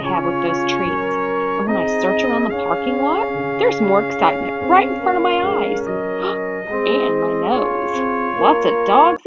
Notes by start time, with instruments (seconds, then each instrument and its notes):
0.00 tuba C#3, trombone C#4, horn F4, trumpet C#5
0.84 tuba F#3, horn A#4
1.65 tuba C4, trombone D#4, horn G#4, trumpet D#5
2.49 trombone C#4, tuba C#4, trumpet F5
3.34 tuba C#3
4.19 tuba C#4
4.61 tuba C4
5.00 tuba A#3, horn A#4
5.42 tuba G#3
5.85 tuba F#3, trumpet D#5
6.68 tuba G#3, trombone C4, horn G#4
7.51 tuba C#4, trombone F4, trumpet C#5
7.93 tuba C4
8.35 tuba A#3, horn A#4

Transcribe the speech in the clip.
have with those treats. And when I search around the parking lot, there's more excitement right in front of my eyes and my nose. Lots of dogs